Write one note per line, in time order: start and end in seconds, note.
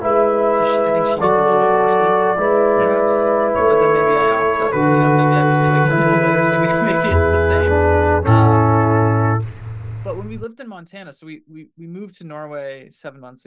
0.00 1.20 G#3
0.00 1.18 E4
0.00 1.19 B4
0.00 1.20 E5
1.19 2.37 F#3
1.19 2.36 F#4
1.19 2.37 A4
1.19 3.54 D5
2.36 3.55 G#3
2.36 4.72 E4
2.36 4.14 B4
3.54 4.73 A3
3.54 4.72 C#5
4.14 7.08 A4
4.72 5.89 D3
4.72 5.89 F#4
4.72 8.25 B4
5.89 7.07 E3
5.89 7.65 E4
7.08 8.26 E2
7.08 8.25 G#4
7.66 8.22 D4
8.22 9.44 A2
8.22 9.39 C#4
8.22 9.43 E4
8.22 9.43 A4